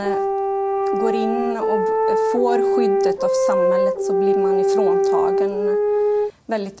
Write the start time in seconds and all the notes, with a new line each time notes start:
0.01 G4
1.59 A4
2.37 G4
3.18 C5
3.95 G4
5.50 G#4